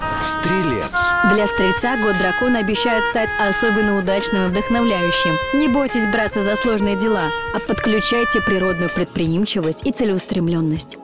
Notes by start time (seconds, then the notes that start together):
0.00 D#4
0.92 F4
1.37 A#4
1.81 G#4
2.74 A#4
3.15 G#4
4.05 A#4
4.52 C5
5.87 G#4
6.31 C5
6.78 A#4
7.68 D5